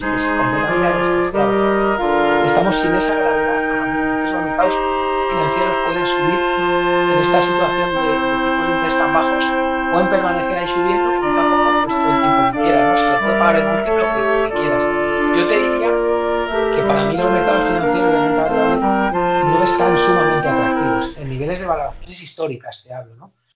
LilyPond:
<<
  \new Staff \with { instrumentName = "flute" } { \time 4/4 \tempo 4 = 91 c''4 d''4 dis''4 f''4 | g''2. ais''4~ | ais''4 a''2. | g''1 |
a''4 ais''4 a''8 g''8 f''4 | e''2 d''2~ | d''4 e''4 f''2~ | f''8 g''8 a''4 g''2 | }
  \new Staff \with { instrumentName = "oboe" } { \time 4/4 gis'2 ais'2~ | ais'2. c''4~ | c''1~ | c''1~ |
c''4 d''4 e''4 d''4~ | d''4 cis''4 a'2 | ais'2 c''4 ais'4 | c''8 ais'8 c''8 a'8 d''4 c''8 ais'8 | }
  \new Staff \with { instrumentName = "clarinet" } { \time 4/4 dis'4 f'4 g'4 f'4 | dis'2. g'4~ | g'4 f'2. | e'1 |
f'2 e'4 a'4 | ais'4 a'8 g'8 f'2~ | f'4 g'4 f'8 dis'8 d'4 | c'4 f'2 e'4 | }
  \new Staff \with { instrumentName = "bassoon" } { \time 4/4 gis4 f4 g4 d4 | dis2 dis'2 | e'4 f'4 f2 | c'1 |
f'4 d'4 cis'4 d'4 | g4 a4 d4 d'8 c'8 | ais4 a8 g8 a4 ais4 | a8 g8 f4 ais4 c'4 | }
>>